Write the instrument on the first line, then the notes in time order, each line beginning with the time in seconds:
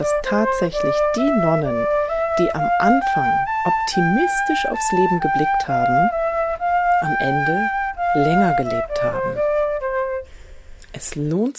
flute
0.00 D5
0.24 C5
0.72 D5
1.17 E5
1.63 D5
2.08 E5
2.56 F5
3.00 G5
3.45 A5
3.91 G5
4.72 A5
5.19 G5
5.67 F5
6.11 E5
6.58 F5
7.03 G5
7.96 F5
8.63 E5
8.88 D5
9.12 C5
9.35 D5
9.80 C5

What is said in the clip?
dass tatsächlich die Nonnen, die am Anfang optimistisch aufs Leben geblickt haben, am Ende länger gelebt haben. Es lohnt